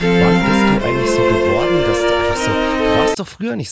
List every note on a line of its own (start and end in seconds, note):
0.00 0.39 F3
0.00 0.80 C4
0.00 0.39 A4
0.00 0.79 F5
0.39 0.80 G3
0.39 0.78 A#4
0.79 1.55 A3
0.79 2.37 F4
0.79 1.58 C5
0.79 1.98 C5
1.55 2.34 A#3
1.55 2.37 D5
1.98 2.77 A#4
2.34 3.13 C4
2.34 3.14 D#4
2.34 3.14 D#5
2.77 3.14 A4